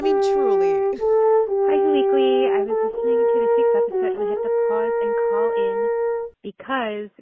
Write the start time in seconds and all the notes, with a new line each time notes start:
0.01 G4
0.99 A4
1.47 G4
2.68 A4
2.94 A#4
3.90 F#4
4.16 G#4
4.36 A#4